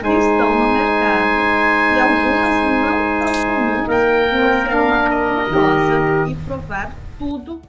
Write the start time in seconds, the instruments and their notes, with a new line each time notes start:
0.00 tuba G#3, saxophone D#4, trumpet C5, oboe G#5
3.87 tuba A#3, trumpet A#4, oboe G5
4.29 saxophone C4
4.68 saxophone D4, oboe F5
5.10 oboe D#5
5.47 tuba D#3, saxophone G4